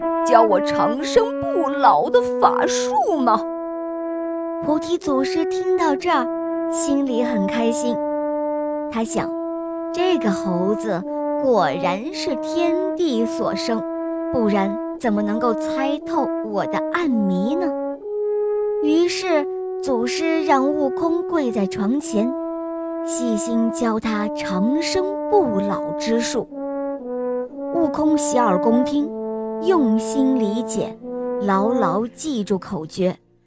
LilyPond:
\new Staff \with { instrumentName = "horn" } { \time 4/4 \tempo 4 = 60 e'8 d'8 cis'4 b4 e'4~ | e'4 fis'4 e'4 d'4~ | d'4 e'2 d'8 cis'8 | dis'4 e'2 dis'4 |
e'8 dis'8 cis'4 gis'4 fis'4~ | fis'2 e'2 | d'2~ d'8 cis'8 b8 cis'8 | d'4 a2 b8 c'8 | }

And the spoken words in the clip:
教我长生不老的法术吗？”菩提祖师听到这儿，心里很开心。他想，这个猴子果然是天地所生，不然。怎么能够猜透我的暗谜呢？于是祖师让悟空跪在床前，细心教他长生不老之术。悟空洗耳恭听，用心理解，牢牢记住口诀，